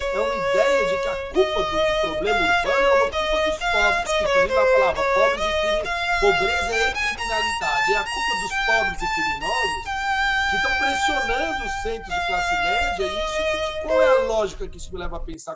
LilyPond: \new Staff \with { instrumentName = "violin" } { \time 4/4 \tempo 4 = 134 cis''2. dis''4~ | dis''4 f''4 cis''4 dis''4 | f''4 dis''8 cis''8 c''4 cis''4 | dis''4 f''2 g''8 gis''8 |
ais''4 a''4 ais''4 g''4 | a''4 ais''4 g''2~ | g''2. f''4~ | f''4 dis''2 c''4 | }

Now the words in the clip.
É uma ideia de que a culpa do, do problema urbano é uma culpa dos pobres, que inclusive ela falava pobres e crime, pobreza e criminalidade. É a culpa dos pobres e criminosos que estão pressionando os centros de classe média, e isso qual é a lógica que isso me leva a pensar?